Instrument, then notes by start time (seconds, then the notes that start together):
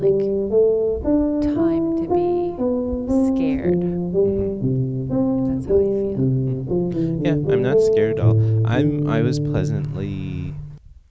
tuba
0.00 G3
0.50 A3
1.04 D4
1.55 E4
2.10 F4
2.58 B3
3.07 C4
3.63 F3
4.13 G3
4.61 C3
5.09 C4
5.68 G3
6.15 C3
6.69 F3
6.93 E3
7.18 D3
7.45 G3
7.69 A3
8.21 A2
8.72 D3